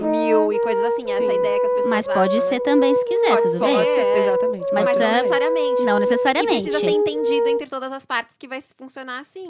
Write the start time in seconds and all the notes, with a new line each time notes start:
0.01 D#4
0.50 A#4
1.04 B4
2.03 C#5
2.55 B4
3.05 A#4
3.55 B4
4.58 C#5
5.07 B4
6.36 A#4
6.64 G#4
7.12 A#4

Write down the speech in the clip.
mil e coisas assim. Essa Sim. ideia que as pessoas Mas pode acham, ser né? também se quiser, Pode tudo ser. bem? pode ser, É. exatamente. Mas Mas pode não necessariamente. Não Precisa- necessariamente. E precisa ser entendido entre todas as partes que vai funcionar assim.